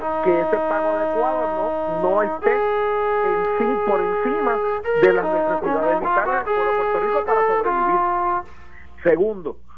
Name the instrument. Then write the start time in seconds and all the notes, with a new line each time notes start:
trombone
0.00 D#4
2.41 G#4
4.84 A#4
5.22 D#4
5.64 C#4
5.81 D#4
6.03 F4
6.25 F#4
6.45 G#4
7.26 A4
7.64 F4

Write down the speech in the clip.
que ese pago adecuado no, no esté en sí, por encima de las necesidades vitales del pueblo de Puerto Rico para sobrevivir. Segundo,